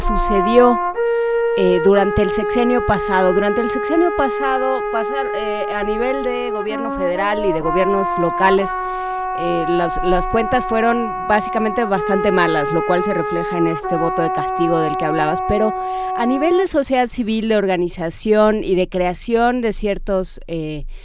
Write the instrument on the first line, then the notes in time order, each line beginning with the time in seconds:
trombone
0.00 F4
0.94 A#4
1.93 G#4
6.68 C#4
7.13 D#4
7.62 F4
8.59 F#4
11.93 G#4
13.82 F#4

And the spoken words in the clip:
sucedió eh, durante el sexenio pasado. Durante el sexenio pasado, pasar eh, a nivel de gobierno federal y de gobiernos locales, eh, las, las, cuentas fueron básicamente bastante malas, lo cual se refleja en este voto de castigo del que hablabas, pero a nivel de sociedad civil, de organización y de creación de ciertos eh,